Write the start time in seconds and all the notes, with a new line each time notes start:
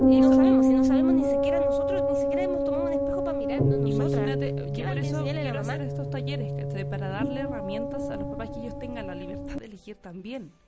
0.00 C4
1.18 C#4
3.59 C#3
7.19 C#4